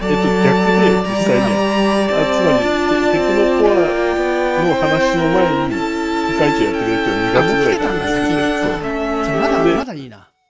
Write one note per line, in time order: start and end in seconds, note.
0.00 1.04 F#3
0.00 1.04 A4
0.00 4.66 D5
0.00 1.04 A5
1.04 2.09 G3
1.04 2.60 G4
1.04 2.08 A#5
2.08 2.62 C4
2.08 3.63 A5
2.60 3.12 D4
2.60 4.64 F4
3.12 3.64 C4
3.64 4.16 A#3
3.64 5.70 G5
4.16 4.67 B3
4.64 5.70 C4
4.64 7.75 E4
4.64 5.17 C5
5.17 5.69 A#4
5.70 7.77 C#4
5.70 9.31 A4
5.70 6.73 A5
6.73 7.77 G5
7.77 8.80 D4
7.77 8.82 D4
7.77 8.80 F#5
8.80 9.83 A3
8.80 9.83 C#4
8.80 9.83 E5
9.31 9.83 G4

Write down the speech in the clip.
えっと、逆で、実際には。あつまりテ、テクノコア の話の前に、副会長やってくれっていうのは2あ、も月ぐらいからう来てたんだ、言われてて先に。そう。じゃあまだ、でまだいいな。